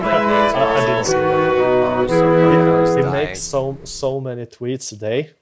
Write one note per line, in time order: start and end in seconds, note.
0.00 0.51 G#3
0.00 1.04 E4
0.00 0.54 B4
0.00 0.26 E5
0.27 0.53 D5
0.51 1.02 A3
0.51 1.05 A4
0.51 1.05 C#5
1.05 1.57 D#3
1.05 1.56 F#4
1.05 2.09 F#4
1.05 2.09 B4
1.57 2.08 B2
1.57 2.06 D#4
2.06 3.11 E3
2.06 3.09 B3
2.06 3.12 E4
2.06 3.12 G#4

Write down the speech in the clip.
like names possible. I didn't see it as well. Oh, it was so funny. He, I was. He dying. makes so so many tweets a day.